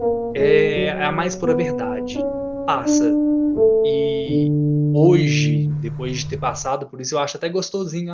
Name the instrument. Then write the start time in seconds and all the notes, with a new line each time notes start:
tuba
0.00 A#3
0.38 G#3
0.74 F#3
1.43 B3
2.14 C#4
2.83 D4
3.56 A3
4.26 D3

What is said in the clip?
é, é a mais pura verdade. Passa. E hoje, depois de ter passado por isso, eu acho até gostosinho.